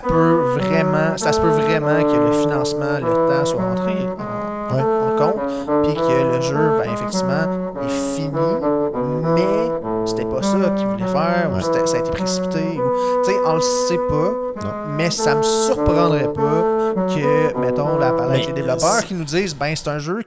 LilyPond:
\new Staff \with { instrumentName = "bassoon" } { \time 4/4 \tempo 4 = 101 b4 fis4 a4 d4~ | d4 e4 fis4 gis4 | a4 cis8 d8 e4 a8 gis8 | fis4 cis4 e8 d8 b,8 e8~ |
e8 a,4 g4 fis4 e8~ | e8 fis4 b2~ b8~ | b8 gis4 a4 d4 a8~ | a8 fis8 b8 b,8 e2 | }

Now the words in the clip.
peut vraiment, ça se peut vraiment que le financement, le temps soit rentré en, en- Ouais. en compte, puis que le jeu, ben effectivement, est fini, mais c'était pas ça qu'il voulait faire, ou Ouais. ça a été précipité, ou tu sais, on le sait pas, Non. mais ça me surprendrait pas que, mettons, là, parler avec Mais, les développeurs c'est- qui nous disent, ben c'est un jeu